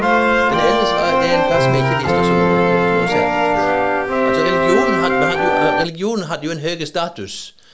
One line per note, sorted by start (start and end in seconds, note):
0.00 0.51 A3
0.00 1.28 F4
0.00 0.52 C5
0.00 0.52 F5
0.53 1.02 A#3
0.53 1.03 D5
0.53 2.03 G5
1.02 1.53 C4
1.02 1.80 C5
1.28 1.51 D4
1.51 2.04 C3
1.51 2.02 E4
1.80 2.05 A#4
2.03 3.06 F3
2.03 3.08 C4
2.03 3.07 A4
2.03 4.06 F5
3.06 3.57 A#3
3.06 4.07 D4
3.06 3.55 A#4
3.55 4.09 B3
3.55 5.84 G4
4.07 5.34 C4
4.07 5.36 C4
4.07 5.09 E5
5.09 5.34 F5
5.34 5.85 B3
5.34 5.85 D4
5.34 5.85 G5